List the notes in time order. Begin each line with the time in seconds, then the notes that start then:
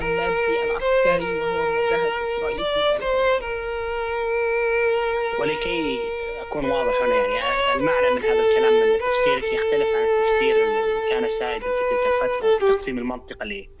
0.00 A#4
0.80 C5
1.19 A#4
2.57 D5
3.01 C5
3.40 A#4
6.62 B4
7.40 C#5
7.79 B4
8.21 A4
9.00 B4
9.40 A4
11.61 B4
12.41 A4
12.60 G4